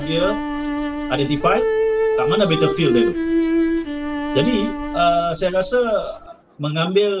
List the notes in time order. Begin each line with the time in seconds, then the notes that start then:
0.00 D4
1.40 A4
2.42 G4
2.79 F4
3.14 E4
3.84 D4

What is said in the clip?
dia identify kat mana battlefield dia tu. Jadi uh, saya rasa mengambil